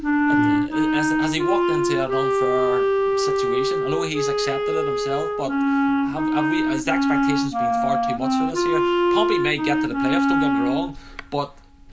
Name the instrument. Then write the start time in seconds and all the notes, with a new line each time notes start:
clarinet
0.00 D4
0.68 D#4
1.36 F4
2.07 G4
4.11 G#4
5.45 C#4
6.13 D#4
6.84 C#4
7.50 A#3
8.17 C4
8.52 F4
9.54 D#4
9.89 C#4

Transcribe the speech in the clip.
mm-hmm. has, has he walked into an unfair situation? Although he's accepted it himself, but have have we has the expectations been far too much for this year? Pompey may get to the playoffs. Don't get me wrong, but